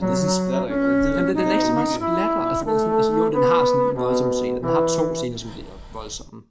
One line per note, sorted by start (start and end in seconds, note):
0.00 0.66 F#3
0.68 1.34 C#4
1.34 1.99 D#4
1.99 2.65 E4
2.65 3.31 A3
3.32 3.93 B3
3.93 4.59 B2
4.61 5.27 E3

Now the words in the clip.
Det er sådan splatter, ikke? det, det, Jamen, den, den, er ikke så meget splatter. Ja. Altså, den sådan, altså, jo, den har sådan en voldsom scene. Den har to scener, som bliver voldsomme.